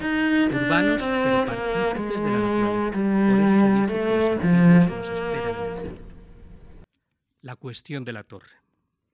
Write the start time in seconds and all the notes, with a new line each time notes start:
0.00 D#4
0.52 D4
0.99 C4
1.47 A#3
1.95 G#3
2.93 G3
3.88 A3
4.42 F3
4.87 A#3